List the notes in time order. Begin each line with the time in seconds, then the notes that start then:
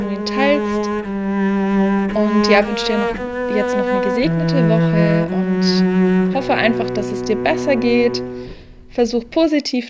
0.00 G#3
1.03 G3
2.11 G#3
2.63 A#3
3.17 B3
4.23 E3
5.27 F#3
6.36 B2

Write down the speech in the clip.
du ihn teilst. Und ja, wünsche dir noch, jetzt noch eine gesegnete Woche und hoffe einfach, dass es dir besser geht. Versuch positiv